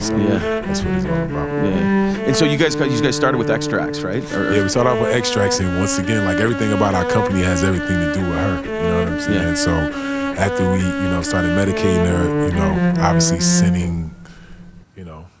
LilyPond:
\new Staff \with { instrumentName = "cello" } { \time 4/4 \tempo 4 = 139 a,4 a8 g8 fis8 e8 d4 | g4 a4 d2~ | d2 d'4 a4 | b4 cis'4 d'4 cis'4 |
b4 cis'4 d'4 cis'4 | a4 d'2 cis'4 | b4 cis'4 d'4 a4 | d4 g8 f8 e4 f4 | }